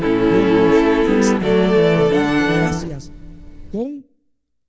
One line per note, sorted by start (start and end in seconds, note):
0.00 0.69 A2
0.00 1.06 C#4
0.00 1.41 E4
0.00 1.40 A4
0.69 1.03 A3
1.06 1.40 G3
1.06 1.40 B3
1.40 1.75 F#3
1.40 2.10 A3
1.40 2.81 A4
1.40 2.12 D5
1.75 2.10 E3
2.10 2.45 D3
2.10 2.80 D4
2.10 2.82 F#5
2.45 2.80 E3